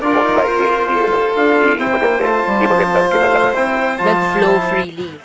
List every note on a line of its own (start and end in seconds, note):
0.00 0.22 D4
0.00 1.78 F4
0.00 0.88 A#4
0.00 0.44 D5
0.22 0.44 D#4
0.45 1.33 F4
0.45 1.35 C5
0.93 1.77 A4
1.36 1.77 D4
1.36 1.79 F5
1.77 1.99 C4
1.77 2.21 E4
1.77 4.85 C5
1.77 2.23 G5
2.01 2.20 A#3
2.20 2.42 A3
2.20 3.54 F4
2.20 3.10 A5
2.47 2.69 G3
2.69 3.10 F3
3.10 3.55 A3
3.10 3.54 F5
3.54 3.99 C4
3.54 3.98 E4
3.54 3.97 G5
3.97 4.85 F3
3.97 4.42 F4
3.97 4.85 A5
4.45 4.85 E4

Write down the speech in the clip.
most likely hindi yun ang hindi maganda. Hindi maganda ang kinalabasan. Nag-flow freely.